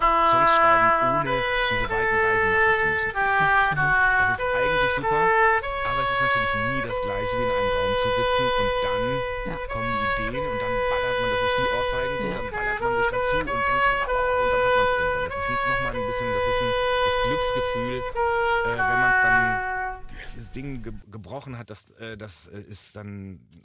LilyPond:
\new Staff \with { instrumentName = "oboe" } { \time 4/4 \tempo 4 = 96 e'2 b'4 a'4~ | a'4 g'4 fis'4 b'4 | a'4 cis''2 b'4~ | b'2.~ b'8 cis''8~ |
cis''8 b'2.~ b'8 | gis'8 ais'8 b'8 cis''4 b'4.~ | b'8 cis''4 b'2~ b'8~ | b'4 ais'4 fis'2 | }